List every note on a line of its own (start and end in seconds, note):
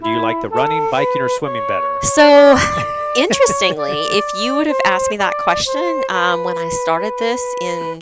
0.01 0.48 E4
0.50 0.94 A4
0.94 1.41 B4
1.42 2.33 C#5
2.33 3.27 D5
3.28 3.75 C#5
3.75 4.67 D5
4.67 5.14 C5
5.17 5.64 D5
5.64 6.09 C5
6.09 7.97 B4